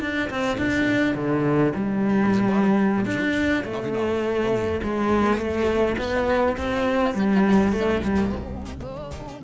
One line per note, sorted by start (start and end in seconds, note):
0.00 0.29 D4
0.30 0.57 C4
0.57 1.14 D4
1.14 1.73 D3
1.75 3.05 G3
3.05 3.64 D4
3.64 4.81 A3
4.83 5.37 G#3
5.37 5.95 A3
5.98 6.56 B3
6.57 7.14 C4
7.14 7.72 G3
7.72 8.01 A3
8.03 8.32 G3